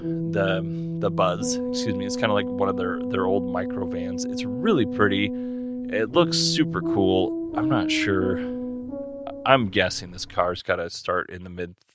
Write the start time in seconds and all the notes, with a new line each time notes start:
0.00 E3
1.39 B3
6.13 E3
6.81 E4
7.52 D#4
8.19 B3
8.88 C#4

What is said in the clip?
the the Buzz. Excuse me. It's kind of like one of their their old micro vans. It's really pretty. It looks super cool. I'm not sure. I'm guessing this car's got to start in the mid